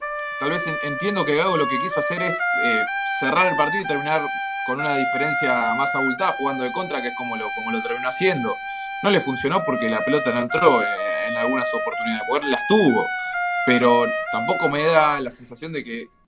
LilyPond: \new Staff \with { instrumentName = "trumpet" } { \time 4/4 \tempo 4 = 126 d''2. cis''4 | d''8 e''8 f''4 g''4 a''4 | g''2 f''2~ | f''4 g''2.~ |
g''1 | dis''2 f''4 dis''4~ | dis''4 f''8 fis''8 gis''4 fis''4 | f''4 dis''4 f''4 cis''4 | }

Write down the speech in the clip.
tal vez entiendo que Gago lo que quiso hacer es eh, cerrar el partido y terminar con una diferencia más abultada jugando de contra, que es como lo, como lo terminó haciendo. No le funcionó porque la pelota no entró en, algunas oportunidades de poder, las tuvo. pero tampoco me da la sensación de que,